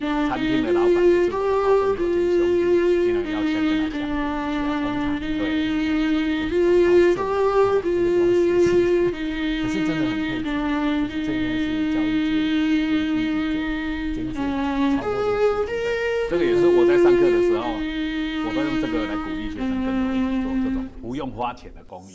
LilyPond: \new Staff \with { instrumentName = "viola" } { \time 4/4 \tempo 4 = 92 d'8 dis'8 f'4 g'4 f'4~ | f'4 dis'4 d'2 | dis'2 f'4 g'4 | f'2 dis'2 |
d'4 dis'2.~ | dis'2 cis'4 gis'4 | ais'4 f'2 dis'4~ | dis'2 c'2 | }